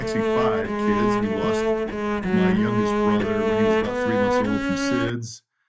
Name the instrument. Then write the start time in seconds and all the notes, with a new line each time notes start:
cello
0.00 A3
0.66 G#3
1.23 A3
1.91 G#3
2.23 F#3
2.56 G#3
3.22 A3
3.85 B3
4.45 C#4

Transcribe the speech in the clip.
actually five kids. We lost my youngest brother when he was about three months old from SIDS.